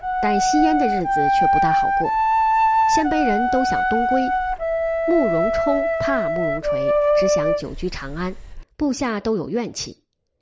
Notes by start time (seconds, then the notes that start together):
0.00 F#5
1.03 G5
2.03 A5
3.02 F#5
4.58 E5
6.61 D5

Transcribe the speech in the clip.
但西燕的日子却不大好过，鲜卑人都想东归。慕容冲怕慕容垂，只想久居长安，部下都有怨气。